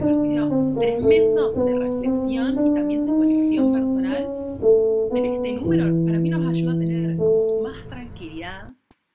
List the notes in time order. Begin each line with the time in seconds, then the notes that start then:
0.00 D4
0.49 C4
0.76 A#3
1.02 A3
1.55 B3
2.04 C4
2.55 D4
3.07 D#4
3.57 C4
4.08 C#4
4.61 A3
5.10 B3
5.65 E3
7.18 A3